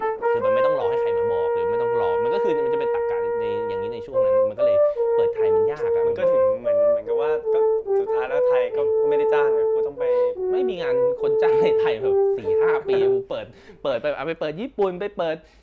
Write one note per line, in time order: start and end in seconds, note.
0.00 0.19 A4
0.21 0.40 A#4
0.40 0.80 C5
0.80 4.11 A#4
4.12 4.54 C5
4.57 4.95 D5
4.95 5.35 A#4
5.35 5.76 A4
5.79 6.19 A#4
6.19 6.60 C5
6.63 7.05 D5
7.06 7.43 A#4
7.43 7.84 A4
7.85 8.06 G4
8.06 8.26 A4
8.29 8.70 B4
8.70 9.94 A4
9.96 10.35 B4
10.35 10.76 F#4
10.78 11.18 B4
11.18 11.99 A4
11.99 12.40 G4
12.43 12.85 A4
12.85 13.26 G4